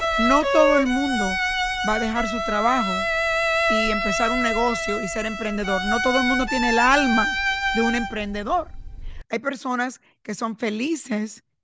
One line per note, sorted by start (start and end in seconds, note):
0.00 0.42 E5
0.42 0.85 C#5
0.85 2.14 F#5
2.14 5.59 E5
5.63 6.46 F#5
6.46 6.90 A5
6.91 8.20 G5